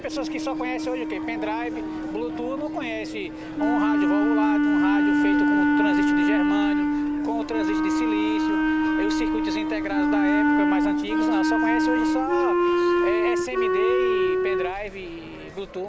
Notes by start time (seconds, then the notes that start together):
0.00 D#4
3.56 D4
7.48 D#4
9.89 D4
11.06 D#4
12.26 F4
13.52 F#4